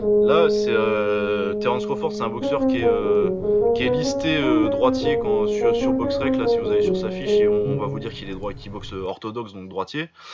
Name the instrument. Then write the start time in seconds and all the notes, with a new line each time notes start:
tuba
0.00 G#3
2.41 C#4
2.58 C4
2.81 A#3
3.03 G#3
3.21 F#3
3.42 G#3
3.61 A#3
3.83 B3
4.02 C#4
4.41 D#4
4.63 C#4
4.82 C4
5.03 A#3
5.23 G#3
5.60 A#3
5.80 C4
6.01 C#4
6.22 C4
6.43 A#3
6.64 G#3
6.85 F#3
7.25 G#3
7.65 C#3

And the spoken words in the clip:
Là, c'est euh, Terence Crawford, c'est un boxeur qui est, euh, qui est listé euh, droitier quand, sur, sur BoxRec. Là, si vous allez sur sa fiche, on, va vous dire qu'il est droit, qu'il boxe orthodoxe, donc droitier.